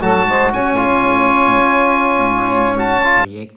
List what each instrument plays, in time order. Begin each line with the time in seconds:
0.00 bassoon F#3, trombone F#4, saxophone A4, oboe A5
0.27 bassoon G#3, saxophone C5
0.51 bassoon C#4, saxophone C#5, oboe G#5
0.75 trombone F4
2.77 trombone F#4, oboe A5
3.03 trombone F4